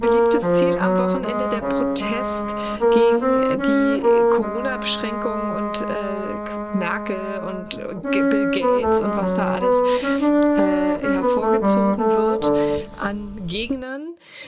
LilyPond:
\new Staff \with { instrumentName = "bassoon" } { \time 4/4 \tempo 4 = 150 ais4 f4 fis4 gis4 | cis4 gis2 ais4 | c'4 cis'4 ais4 gis4~ | gis1~ |
gis1 | cis'4. b8 a8 gis8 fis4 | b4 cis'8 d'2 cis'8 | b8 a8 g4 a4 d4 | }